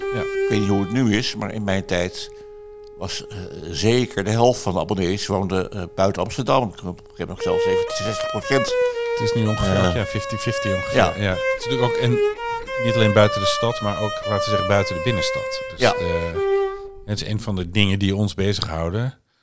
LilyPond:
\new Staff \with { instrumentName = "violin" } { \time 4/4 \tempo 4 = 114 g'2 gis'2~ | gis'1~ | gis'1~ | gis'2 ais'4 dis''4 |
cis''8 b'8 ais'4 dis''4 cis''4~ | cis''4. c''8 ais'4 gis'8 ais'8 | c''4 d''4 dis''4 d''4 | c''2 b'4 g'4 | }